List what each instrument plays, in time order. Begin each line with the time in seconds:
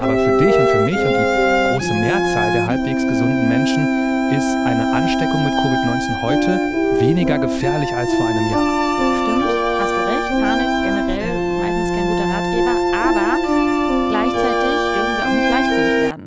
0.00 tuba C4, horn G4, viola C5, violin E5
0.46 tuba A#3
0.90 tuba G#3, horn C4, violin F5
1.34 tuba G3
1.79 tuba F3, horn F4, violin G#5
2.68 tuba C4, horn E4, violin G5
6.26 tuba D4, horn F4
6.72 tuba E4, horn G4
7.16 tuba C4, horn E4
7.60 horn F4, tuba F4, violin A5
8.06 tuba E4
8.52 tuba D4, viola D5
8.98 tuba C4
9.39 tuba A#3, violin G5
10.29 tuba C4, horn E4, viola C5
11.19 tuba F3, horn F4, violin A5
12.53 tuba F4
13.01 tuba E4
13.43 tuba D4, viola D5
13.87 tuba C4
14.32 tuba A#3, violin G5
15.23 tuba C4, horn E4, viola C5
15.69 viola A#4